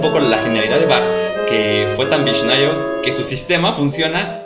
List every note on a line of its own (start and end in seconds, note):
0.00 0.34 A3
0.00 0.66 E4
0.00 0.66 C#5
0.00 1.33 C#5
0.37 0.66 G#3
0.66 1.32 F#3
0.66 1.32 A4
0.66 2.01 D#5
1.33 1.97 G#3
1.33 1.67 G#4
1.33 1.99 C5
1.67 1.99 F#4
1.97 3.28 C#3
1.97 3.31 E4
1.97 3.31 G#4
1.97 3.32 C#5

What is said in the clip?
poco la genialidad de Bach, que fue tan visionario que su sistema funciona